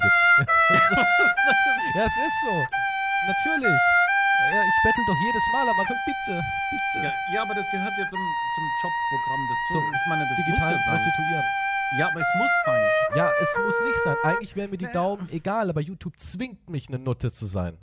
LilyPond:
\new Staff \with { instrumentName = "trumpet" } { \time 4/4 \tempo 4 = 133 f''4 e''4 f''4 g''4 | a''2 g''2 | f''4 g''4 a''4 ais''4~ | ais''4 g''2.~ |
g''2 ais''2~ | ais''2 g''2~ | g''2. f''4 | dis''4 d''4 ais'2 | }